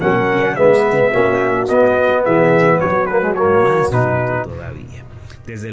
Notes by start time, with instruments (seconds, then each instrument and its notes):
0.00 tuba F#3, trombone C#4, horn A#4, trumpet F#5
0.55 tuba G#3, trombone B3, horn B4, trumpet E5
1.11 tuba A#3, trombone C#4, horn F#4
1.68 trombone B3, tuba B3, trumpet D#5
2.24 tuba E3, horn G#4, trumpet E5
2.79 tuba F#3, horn F#4, trumpet C#5
3.06 trombone A#3, trumpet B4
3.21 trombone G#3
3.34 trombone A#3, trumpet C#5
3.91 tuba B2, trombone D#4, trumpet B4